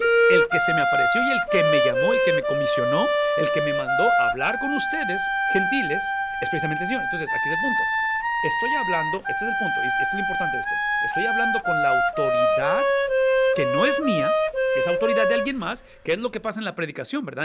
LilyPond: \new Staff \with { instrumentName = "clarinet" } { \time 4/4 \tempo 4 = 124 ais'4 f''2 d''4 | c''4 d''2. | f''4 g''2.~ | g''2. a''4~ |
a''4 ais''2 g''4~ | g''2 gis''4 g''4 | f''4 dis''4 cis''4 c''4 | cis''4 dis''4 c''4 cis''4 | }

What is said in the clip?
el que se me apareció y el que me llamó, el que me comisionó, el que me mandó a hablar con ustedes, gentiles, es precisamente el Señor. Entonces, aquí es el punto. Estoy hablando, este es el punto, y esto es lo importante esto. Estoy hablando con la autoridad que no es mía, es autoridad de alguien más, que es lo que pasa en la predicación, ¿verdad?